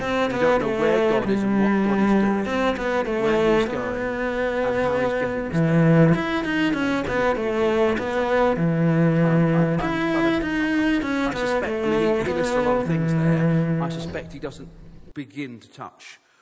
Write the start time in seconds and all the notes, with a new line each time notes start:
0.00 C4
0.30 B3
0.60 A3
1.24 G3
2.45 C4
2.76 B3
3.05 A3
3.66 B3
5.52 E3
6.14 E4
6.44 D#4
6.73 C#4
7.07 B3
7.36 A3
7.98 B3
8.56 E3
9.80 E4
10.41 D#4
11.01 C#4
11.32 B3
11.64 A3
12.26 B3
12.85 E3